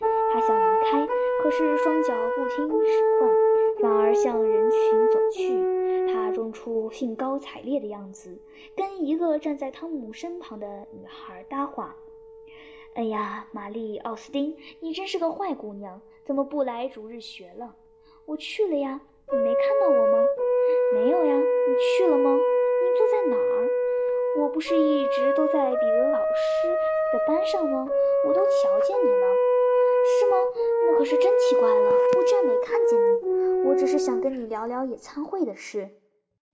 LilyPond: \new Staff \with { instrumentName = "horn" } { \time 4/4 \tempo 4 = 56 a'4 b'4. a'4 gis'8 | a'4 fis'4 a'2~ | a'1~ | a'1~ |
a'2 cis''4 b'4~ | b'2. cis''4 | dis''2 cis''4 b'4~ | b'8 ais'8 b'4. ais'8 fis'4 | }